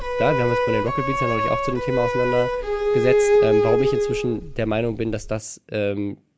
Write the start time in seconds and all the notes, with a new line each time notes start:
0.00 B4
0.87 C#5
1.75 B4
2.62 G#4